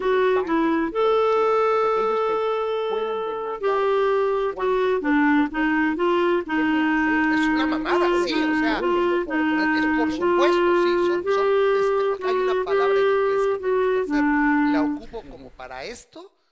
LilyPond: \new Staff \with { instrumentName = "clarinet" } { \time 4/4 \tempo 4 = 128 fis'4 e'4 a'2~ | a'2.~ a'8. g'16~ | g'4.~ g'16 fis'4 d'4 dis'16~ | dis'8. f'4 dis'2~ dis'16~ |
dis'8. f'4 dis'4 f'4 dis'16~ | dis'4.~ dis'16 f'2~ f'16 | g'2 fis'4 g'4~ | g'4 fis'4 d'2 | }